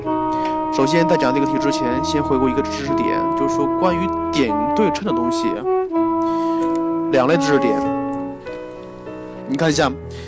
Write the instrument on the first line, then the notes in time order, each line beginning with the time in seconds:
saxophone
0.00 D#4
2.81 E4
4.44 D4
5.02 E4
5.59 F#4
5.86 E4
7.27 C#4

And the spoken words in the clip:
首先，在讲这个题之前，先回顾一个知识点，就是说关于点对称的东西，两类知识点。你看一下，